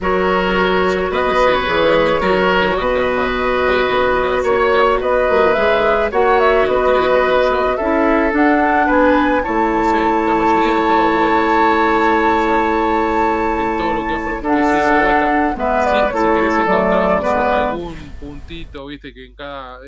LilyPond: <<
  \new Staff \with { instrumentName = "flute" } { \time 4/4 \tempo 4 = 108 cis''2 dis''8. cis''4~ cis''16~ | cis''4 dis''2. | cis''4 dis''4 e''4 fis''8 e''8 | dis''2 e''4 fis''4 |
gis''4 a''2.~ | a''1~ | a''2 fis''2 | e''8 d''8 cis''4 d''2 | }
  \new Staff \with { instrumentName = "oboe" } { \time 4/4 ais'2 b'2 | ais'4 b'2. | cis''4 b'2 cis''4 | b'2 a'2 |
b'4 cis''2.~ | cis''1~ | cis''2 a'2 | b'4 a'2 b'4 | }
  \new Staff \with { instrumentName = "clarinet" } { \time 4/4 fis'2. gis'4 | fis'1~ | fis'2 gis'4 fis'4~ | fis'2 e'4 d'4~ |
d'4 e'2.~ | e'1~ | e'2 d'2 | b4 e'4 a4 b4 | }
  \new Staff \with { instrumentName = "bassoon" } { \time 4/4 fis2 b4 e4 | fis4 b,2 b4 | ais4 b8 ais8 gis4 ais4 | b2 cis'4 d'4 |
b4 a2.~ | a1~ | a2 d'2 | gis4 a4 fis4 gis4 | }
>>